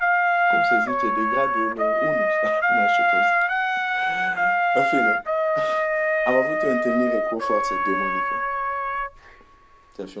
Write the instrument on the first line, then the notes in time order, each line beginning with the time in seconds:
trumpet
0.00 F5
0.87 C#5
1.77 D#5
2.61 F5
3.48 F#5
4.36 F5
5.25 D#5
7.39 C#5